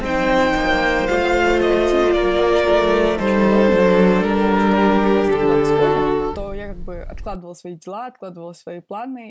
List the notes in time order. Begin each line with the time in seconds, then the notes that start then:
0.00 C4 D#4 C5 G5
0.55 A#3
1.06 A3 F4 F5
1.61 D#5
2.12 A#3 A#4 D5
2.67 A3
3.16 G3 D#4 A4 C5
3.69 F#3 D4
4.23 G3 A#4
4.76 G4
5.27 D3 A4
5.80 F#4